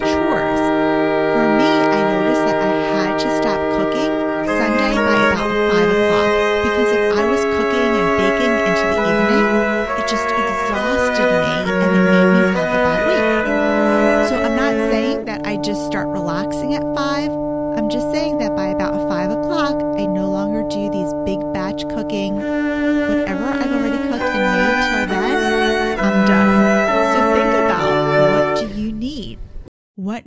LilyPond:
<<
  \new Staff \with { instrumentName = "violin" } { \time 4/4 \tempo 4 = 67 ais'1~ | ais'4 c''8 cis''8 dis''2 | e''1 | dis''4 cis''4 dis''4 e''4~ |
e''4 fis''2.~ | fis''1~ | fis''2. g''4 | fis''4 e''2 d''4 | }
  \new Staff \with { instrumentName = "trumpet" } { \time 4/4 g'1~ | g'4 gis'8 ais'8 c''2 | cis''2 b'4 cis''4 | b'4 ais'4 b'2 |
a'1~ | a'1~ | a'2. b'4 | fis'4 b'4 a'2 | }
  \new Staff \with { instrumentName = "horn" } { \time 4/4 dis'1~ | dis'2 gis'2~ | gis'2. fis'4~ | fis'2. d'4 |
cis'4 d'2.~ | d'1~ | d'1~ | d'2 cis'4 fis'4 | }
  \new Staff \with { instrumentName = "cello" } { \time 4/4 dis1~ | dis4 gis2. | cis'2 gis4 ais4 | b4 fis4 b8 a8 gis4 |
a4 d2.~ | d1~ | d4 d'4 cis'4 b4 | a4 g4 a4 d4 | }
>>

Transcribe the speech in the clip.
chores? For me, I noticed that I had to stop cooking Sunday by about five o'clock because if I was cooking and baking into the evening, it just exhausted me and it made me have a bad week. So I'm not saying that I just start relaxing at five. I'm just saying that by about five o'clock, I no longer do these big batch cooking. Whatever I've already cooked and made till then, I'm done. So think about what do you need? What